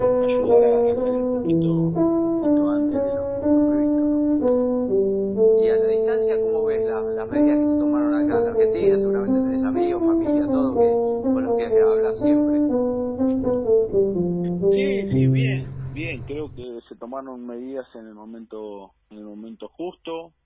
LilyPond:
\new Staff \with { instrumentName = "tuba" } { \time 4/4 \tempo 4 = 123 b4 ais4 b4 e4 | e'4 d'4 cis'4 d'4~ | d'4 b4 g4 a4~ | a2. d'4~ |
d'4 ais8 a8 g4 c'4 | f'8 e'8 d'8 c'8 ais4 c'8 ais8 | a4 d'4 b4 c'8 b8 | a8 g8 f4 g4 c4 | }